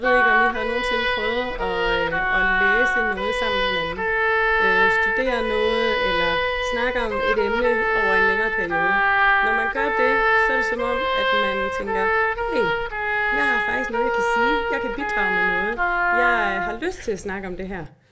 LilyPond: \new Staff \with { instrumentName = "oboe" } { \time 4/4 \tempo 4 = 114 fis'4 b'2 ais'4 | fis'2 b'4. a'8~ | a'2 b'2~ | b'4. c''8 ais'8 a'4.~ |
a'8 g'2 a'4.~ | a'8 c''2 a'4 ais'8~ | ais'8 gis'2 ais'4.~ | ais'8 gis'4. f'2 | }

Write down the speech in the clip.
ved ikke, om I har nogensinde prøvet at, øh, at læse noget sammen med hinanden. Øh, studere noget, eller snakke om et emne over en længere periode. Når man gør det, så er det som om, at man tænker, hey, jeg har faktisk noget, jeg kan sige. Jeg kan bidrage med noget. Jeg øh, har lyst til at snakke om det her.